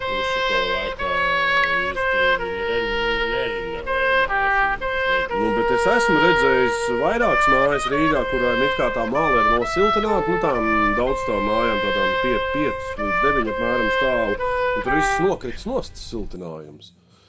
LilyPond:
\new Staff \with { instrumentName = "oboe" } { \time 4/4 \tempo 4 = 125 c''2 cis''2 | c''4 ais'2. | c''4 g'4 c''4 ais'4~ | ais'2. d''4 |
dis''8 cis''8 c''2 d''4 | e''4 a'4 d''4 c''4~ | c''2. d''4 | c''2 b'4 g'4 | }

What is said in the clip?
Ušakova laikā īsti viņi re, nerenovēja mājas, viņam tas neinteresē. Nu, bet es esmu redzējis vairākas mājas Rīgā, kurām it kā tā māla ir nosiltināta. Nu, tām daudz tām mājām, tādām 5 līdz 9 apmēram stāv, un tur viss nokritis nost siltinājums.